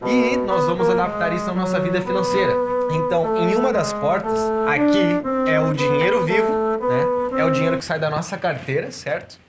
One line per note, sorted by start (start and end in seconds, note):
0.01 0.48 B2
0.48 0.74 B3
0.78 1.01 A#3
1.01 1.53 G#3
1.54 2.04 F#3
2.04 3.19 B3
3.22 3.71 A3
3.71 4.22 G#3
4.23 4.74 A3
4.75 5.23 D4
5.23 5.74 C4
5.76 6.27 B3
6.27 6.78 A3
6.79 7.30 B3
7.30 7.80 C4